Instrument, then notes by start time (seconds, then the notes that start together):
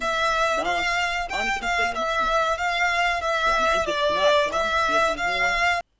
violin
0.00 E5
0.64 F5
1.29 G5
1.61 F5
1.94 E5
2.57 F5
3.21 E5
3.86 D5
4.52 E5
5.16 F5